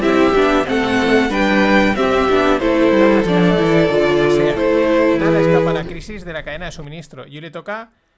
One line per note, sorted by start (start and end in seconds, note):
0.00 0.32 C4
0.00 0.34 E4
0.00 0.66 G4
0.00 0.66 E5
0.34 0.66 B3
0.34 0.64 D4
0.64 1.29 A3
0.64 1.29 C4
0.64 1.30 A4
0.64 1.32 F#5
1.29 1.94 G3
1.29 1.94 D4
1.29 1.94 B4
1.29 1.95 G5
1.95 2.27 C4
1.95 2.60 G4
1.95 2.59 E5
2.30 2.61 B3
2.30 2.60 D4
2.59 2.91 A3
2.59 3.24 E4
2.59 5.17 A4
2.59 3.24 C5
2.91 3.23 G3
3.24 3.57 F3
3.24 3.56 D4
3.24 4.56 D5
3.56 3.89 E3
3.56 3.89 E4
3.89 4.53 D3
3.89 4.54 F4
4.54 5.19 A3
4.54 5.83 E4
4.54 5.18 C5
5.17 5.85 E3
5.17 5.82 G#4
5.17 5.83 B4